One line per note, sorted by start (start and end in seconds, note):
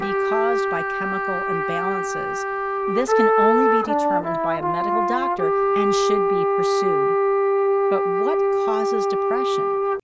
0.00 3.06 G4
3.07 3.84 A4
3.86 4.23 D4
4.23 4.61 E4
4.61 5.38 F4
5.38 9.99 G4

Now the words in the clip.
be caused by chemical imbalances. This can only be determined by a medical doctor and should be pursued. But what causes depression?